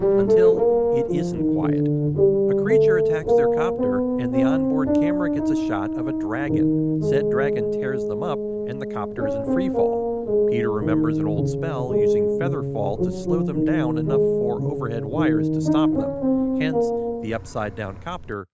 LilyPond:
\new Staff \with { instrumentName = "tuba" } { \time 4/4 \tempo 4 = 111 g8 a8 ais4 f8 dis8 d4 | g4 a4 ais4 b4 | c'4 d'4 dis'2 | dis4 gis2.~ |
gis4 cis'8 c'8 ais4 gis4 | dis4 cis4 gis4 cis4 | fis8 f8 dis4 gis4 cis4 | dis4 dis'8 cis'8 c'4 ais4 | }